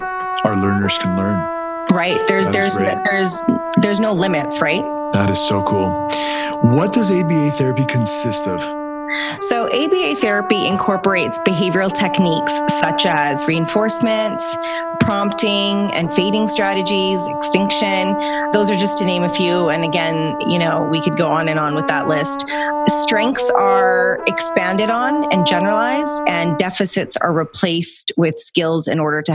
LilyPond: \new Staff \with { instrumentName = "trombone" } { \time 4/4 \tempo 4 = 72 fis'4 e'4. a'8 fis'4 | e'4 d'2.~ | d'2.~ d'16 g'8.~ | g'16 fis'4 e'4 d'4.~ d'16~ |
d'16 e'2. d'8.~ | d'1~ | d'2 cis'4 d'4 | b4 e'4 d'2 | }